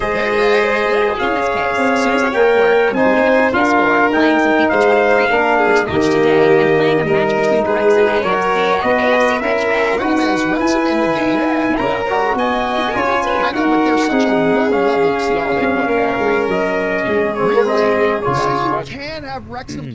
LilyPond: <<
  \new Staff \with { instrumentName = "trumpet" } { \time 4/4 \tempo 4 = 102 dis''2 f''2 | g''4 gis''4 f''4 g''4 | f''2 dis''2~ | dis''4 b'4 cis''4 dis''4 |
e''4 fis''4 gis''2 | ais''4 gis''2 fis''4~ | fis''4 f''2. | dis''4. cis''8 dis''4 cis''4 | }
  \new Staff \with { instrumentName = "violin" } { \time 4/4 c''2 cis''2~ | cis''4 c''4 ais'2 | c''4 ais'8 gis'8 g'2 | ais'4 gis'4 ais'4 b'4 |
ais'4 b'2. | ais'4 dis''4 cis''8 b'8 ais'4 | gis'2. ais'4~ | ais'4 gis'2. | }
  \new Staff \with { instrumentName = "trombone" } { \time 4/4 gis'1 | ais'4 dis'4 f'4 dis'4~ | dis'4 d'4 ais2 | dis'2 fis'2 |
e'4 fis'4 e'2~ | e'8 fis'4. f'4 fis'4 | dis'4 cis'2.~ | cis'4. c'16 ais16 c'4 f'4 | }
  \new Staff \with { instrumentName = "tuba" } { \time 4/4 gis2 cis'4 c'4 | ais4 c'4 d'4 dis'4 | gis4 ais4 dis2 | g4 gis4 fis4 b4 |
cis'4 dis'4 e'4 dis'4 | cis'4 b4 cis'4 dis'4 | c'4 cis'4. c'8 ais8 gis8 | fis4 gis2 cis4 | }
>>